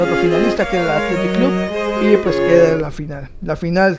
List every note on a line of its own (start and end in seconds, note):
0.00 0.28 C#4
0.00 0.58 F4
0.00 0.58 G#4
0.00 0.29 F5
0.28 0.56 C4
0.28 0.57 D#5
0.58 0.85 A#3
0.58 1.69 A#4
0.58 1.69 C#5
0.58 1.14 F5
0.85 1.13 G#3
1.15 1.67 F#3
1.15 2.25 D#5
1.67 2.23 G#3
1.67 1.95 G#4
1.67 2.25 C5
1.95 2.23 F#4
2.23 2.83 C#3
2.23 2.79 F4
2.23 2.80 G#4
2.23 2.80 C#5